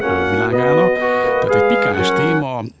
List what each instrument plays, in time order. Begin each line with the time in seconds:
0.00 tuba A#3, trombone C#4, horn F#4, trumpet F#5
0.50 tuba B3, trombone B3, trumpet D#5
0.99 trombone F#4, horn B4
1.24 tuba A#3
1.47 tuba G#3, trombone G#4, trumpet F5
1.93 tuba F#3, trombone C#4, horn A#4, trumpet F#5